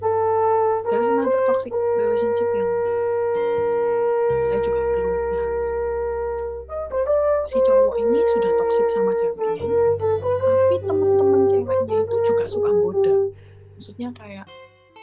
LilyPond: \new Staff \with { instrumentName = "horn" } { \time 4/4 \tempo 4 = 144 a'2 ais'4 c''4 | ais'1~ | ais'1~ | ais'1 |
dis''8 c''8 d''4 c''4 ais'4~ | ais'2~ ais'8 a'8 ais'4 | a'8 b'8 c''4 g'2 | c''8 a'8 ais'4 gis'4 g'4 | }